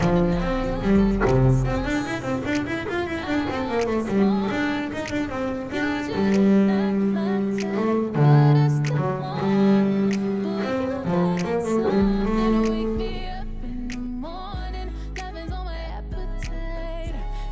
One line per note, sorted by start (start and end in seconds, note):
0.00 0.40 F3
0.40 0.80 C4
0.81 1.22 G3
1.25 1.65 C3
1.65 1.84 C4
1.84 2.04 D4
2.06 2.22 E4
2.22 2.42 C4
2.45 2.65 D4
2.66 2.87 E4
2.88 3.06 F4
3.06 3.26 E4
3.26 3.46 D4
3.49 3.68 C4
3.68 3.86 A#3
3.86 4.06 A3
4.07 4.48 G3
4.50 4.91 D4
4.92 5.10 D#4
5.10 5.29 D4
5.29 5.70 C4
5.71 6.12 D4
6.14 7.77 G3
7.77 8.15 A3
8.15 8.96 D3
8.96 9.37 F#3
9.39 10.61 G3
10.63 11.04 C4
11.04 11.44 F3
11.44 11.64 A#3
11.64 11.85 A3
11.88 12.25 G3
12.25 13.06 A3